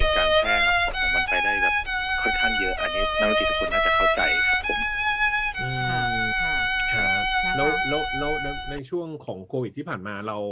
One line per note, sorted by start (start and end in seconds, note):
0.00 0.44 D#5
0.44 0.90 F5
0.93 1.27 F#5
1.27 1.84 G#5
1.85 2.77 F#5
2.77 3.69 D#5
3.70 4.16 E5
4.16 4.62 F#5
4.63 5.53 G#5
5.53 8.76 F#5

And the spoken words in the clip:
การแพร่ของของมันไปได้แบบค่อนข้างเยอะ อันนี้นักดนตรีทุกคนน่าจะเข้าใจครับผมอืค่ะมค่ะฮะนะคะแล้วแล้วแล้วแล้วในช่วงของโควิดที่ผ่านมาเรา